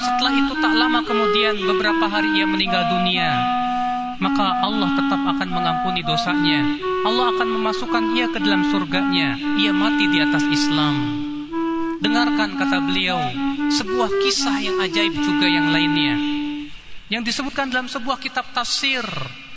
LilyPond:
\new Staff \with { instrumentName = "clarinet" } { \time 4/4 \tempo 4 = 115 b8 cis'8 dis'4 gis'4 fis'8 e'8 | dis'4 ais4 b2 | cis'8 b8 cis'4. b4 ais8 | d'4 fis'2 e'4 |
d'4 cis'4 d'2~ | d'2 e'4 d'4 | cis'4 b8 cis'8 d'8 fis'8 g'8 cis'8 | fis'8 e'8 d'2. | }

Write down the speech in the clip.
Setelah itu tak lama kemudian beberapa hari ia meninggal dunia. Maka Allah tetap akan mengampuni dosanya. Allah akan memasukkan ia ke dalam surganya. Ia mati di atas Islam. Dengarkan kata beliau, sebuah kisah yang ajaib juga yang lainnya. Yang disebutkan dalam sebuah kitab tafsir.